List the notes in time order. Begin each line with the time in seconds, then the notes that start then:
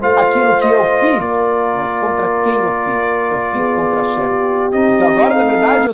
0.00 A3 F4 C5 F5
0.61 D#5
1.18 A#3 A#4 D5
3.53 B3 G#4
4.14 G4
4.71 C4 D#4 D#5
5.29 A4 F5